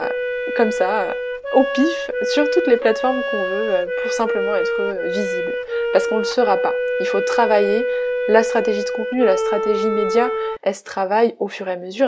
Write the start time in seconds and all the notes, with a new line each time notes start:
0.00 B4
1.43 C#5
2.10 B4
2.80 C#5
3.86 B4
4.23 A#4
4.95 B4
5.67 A#4
6.36 B4
9.18 A4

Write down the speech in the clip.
comme ça au pif sur toutes les plateformes qu'on veut euh, pour simplement être euh, visible. Parce qu'on ne le sera pas. Il faut travailler la stratégie de contenu, la stratégie média, elle se travaille au fur et à mesure,